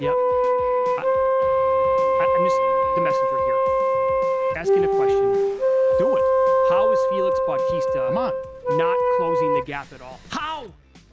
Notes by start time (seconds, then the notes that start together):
0.00 B4
1.01 C5
4.59 G4
5.58 C5
8.63 B4